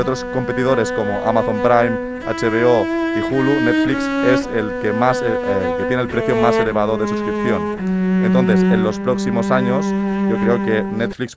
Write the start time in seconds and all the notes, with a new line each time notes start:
0.00 B3
2.21 E4
3.32 D#4
3.91 C#4
4.42 B3
6.11 A3
6.66 G#3
7.78 F#3
8.88 G3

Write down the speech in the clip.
otros competidores como Amazon Prime, HBO y Hulu, Netflix es el que, más, eh, que tiene el precio más elevado de suscripción. Entonces, en los próximos años, yo creo que Netflix